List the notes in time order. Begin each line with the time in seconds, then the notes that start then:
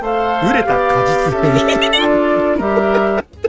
0.00 A3 A4 C5 F5
0.64 B3 G4 D5
1.31 C#4 A4 E5
1.92 D4 F4 D5
2.57 G3 G4 A#4 E5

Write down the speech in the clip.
売れた果実編